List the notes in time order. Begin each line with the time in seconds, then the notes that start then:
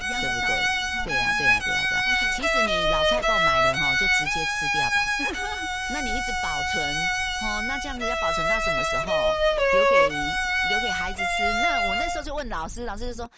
0.00 F#5
1.08 G#5
1.60 F#5
2.42 E5
2.66 D#5
3.22 E5
3.73 F#5
4.25 G#5
5.33 F#5
8.00 E5
9.07 D#5
9.58 C#5
10.09 F#5
11.17 F5